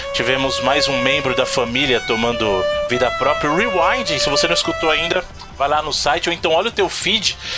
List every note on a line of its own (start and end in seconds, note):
0.00 1.73 C#5
1.73 2.30 F#5
2.31 2.88 D5
2.91 3.47 E5
3.47 4.05 C#5
4.05 4.62 D5
4.62 5.20 E5